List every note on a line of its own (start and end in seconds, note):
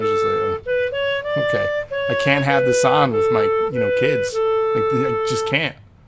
0.00 0.60 A4
0.65 0.92 B4
0.92 1.23 C#5
1.23 1.85 D5
1.90 2.48 C#5
2.48 3.10 B4
3.10 3.72 A4
3.72 4.32 B4
4.32 5.56 A4